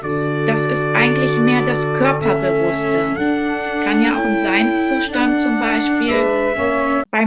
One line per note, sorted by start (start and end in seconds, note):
0.00 2.19 D3
0.00 2.19 F#4
0.00 6.05 A4
0.00 2.20 D5
2.20 3.17 A3
2.20 3.18 C#4
2.20 3.15 E5
3.15 4.12 D4
3.15 4.16 D4
3.15 4.12 F#5
4.12 5.09 C#4
4.12 5.07 E4
4.12 5.09 G5
5.07 6.52 D4
5.07 6.06 D4
5.07 6.07 F#5
6.07 6.56 G#3
6.07 6.55 B4
6.07 7.04 E5
6.55 7.04 A#3
6.55 7.03 C#4
6.55 7.04 C#5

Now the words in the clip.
Das ist eigentlich mehr das Körperbewusste. Ich kann ja auch im Seinszustand zum Beispiel bei